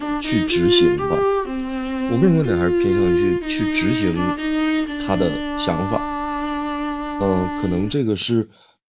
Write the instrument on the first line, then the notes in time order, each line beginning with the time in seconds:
viola
0.00 D4
0.24 D#4
0.49 F4
0.98 G4
1.45 C4
2.44 F4
3.41 D#4
4.15 D4
4.37 D#4
4.87 D4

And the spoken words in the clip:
去执行吧。我个人观点还是偏向于去去执行他的想法。嗯，可能这个是，